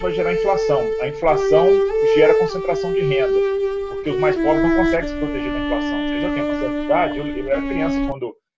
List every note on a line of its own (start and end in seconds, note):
0.00 1.23 A4
1.28 1.89 G4
1.89 2.48 A4
2.48 4.05 G4
4.06 4.36 F#4
4.36 4.98 E4
5.00 7.50 D4
7.52 8.12 C#4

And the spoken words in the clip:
vai gerar inflação. A inflação gera concentração de renda, porque os mais pobres não conseguem se proteger da inflação. Você já tem uma certa idade, eu, eu era criança quando